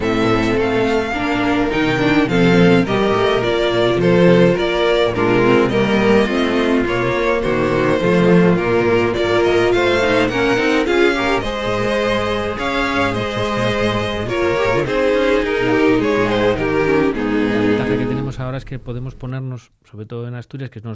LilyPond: <<
  \new Staff \with { instrumentName = "violin" } { \time 4/4 \tempo 4 = 105 e''4 f''2 g''4 | f''4 dis''4 d''4 c''4 | d''4 ais'4 dis''2 | cis''4 c''2 ais'4 |
d''8 dis''8 f''4 fis''4 f''4 | dis''2 f''4 dis''4~ | dis''4 cis''4 c''4 ais'4 | cis''8 c''8 ais'4 gis'2 | }
  \new Staff \with { instrumentName = "violin" } { \time 4/4 a'2 ais'2 | a'4 ais'2 a'4 | ais'4 f'4 ais'4 f'4~ | f'4 fis'4 f'2 |
ais'4 c''4 ais'4 gis'8 ais'8 | c''2 cis''4 c''4~ | c''4 ais'4 gis'4. g'8 | gis'4 g'4 dis'2 | }
  \new Staff \with { instrumentName = "viola" } { \time 4/4 c'2 d'4 dis'8 d'8 | c'4 g'4 f'2~ | f'4 d'8 c'8 ais4 c'4 | ais2 a4 ais4 |
f'4. dis'8 cis'8 dis'8 f'8 g'8 | gis'1~ | gis'4 f'8 g'16 f'16 dis'2~ | dis'4. cis'8 b2 | }
  \new Staff \with { instrumentName = "cello" } { \time 4/4 a,4 a4 ais4 dis4 | f4 g8 a8 ais4 f4 | ais4 gis4 g4 a4 | ais4 dis4 f4 ais,4 |
ais4 a4 ais8 c'8 cis'4 | gis2 cis'4 gis4~ | gis4 ais4 c'8 cis'8 dis'4 | gis4 dis4 gis,2 | }
>>